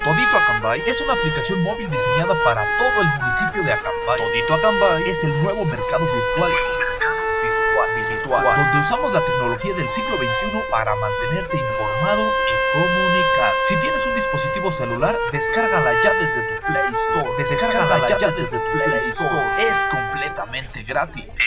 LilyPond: \new Staff \with { instrumentName = "oboe" } { \time 4/4 \tempo 4 = 94 gis'4 ais'2 b'8 ais'8 | gis'4 fis'8 gis'8 ais'2~ | ais'4 b'2 a'4~ | a'4 g'4 b'4 c''4~ |
c''4 b'4 c''2~ | c''2.~ c''8 ais'8 | a'2 g'8 a'8 b'4~ | b'4 a'4 g'2 | }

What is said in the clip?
Todito Acambay es una aplicación móvil diseñada para todo el municipio de Acambay. Todito Acambay es el nuevo mercado virtual. Nuevo mercado virtual, virtual, donde usamos la tecnología del siglo XXI para mantenerte informado y comunicado. Si tienes un dispositivo celular, descárgala ya desde tu Play Store. Descárgala ya desde tu Play Store. Es completamente gratis.